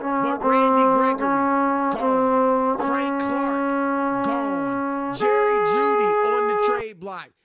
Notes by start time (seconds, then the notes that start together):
0.00 C#4
0.41 C4
1.17 C#4
1.99 C4
2.80 C#4
5.20 G#4